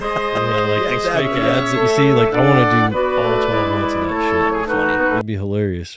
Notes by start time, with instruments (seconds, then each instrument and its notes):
0.00 bassoon G#3, clarinet G#4, oboe C5, flute D#5
1.14 oboe C#5, flute E5
1.21 bassoon C#4
1.74 bassoon A3, clarinet A4
2.31 bassoon D4, oboe D5, flute F#5
2.90 bassoon B3, clarinet F#4, oboe B4, flute D5
3.21 bassoon A3
3.47 bassoon G#3, clarinet E4
4.07 bassoon A3, oboe A4, flute C#5
4.52 oboe G#4
4.66 clarinet D#4, oboe F#4, flute B4
4.97 bassoon B3
5.08 bassoon A3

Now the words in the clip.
you know, like Yeah, those exactly, fake yeah. ads that you see. Like I want to do all twelve months of that shit. That'd be funny. It'd be hilarious.